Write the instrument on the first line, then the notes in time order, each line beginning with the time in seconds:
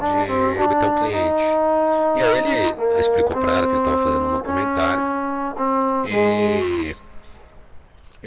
trombone
0.00 D4
0.27 C4
0.56 D4
1.11 D#4
2.76 A#3
3.33 C4
4.44 C#4
5.57 C4
6.08 G#3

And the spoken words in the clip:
de ter um cliente. E aí ele explicou para ela que ele estava fazendo um documentário e, e